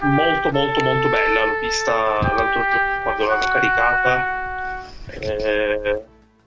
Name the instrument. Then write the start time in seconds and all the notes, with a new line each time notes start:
oboe
0.00 G4
0.53 A4
2.22 G4
3.27 F#4